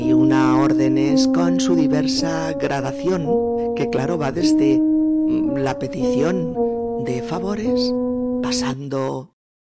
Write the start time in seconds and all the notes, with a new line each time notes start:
0.00 D#4
1.07 C4
2.18 C#4
3.24 A#3
4.39 D#4
5.44 C#4
6.00 B3
6.54 A#3
7.64 B3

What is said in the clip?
y una órdenes con su diversa gradación, que claro va desde mm, la petición de favores, pasando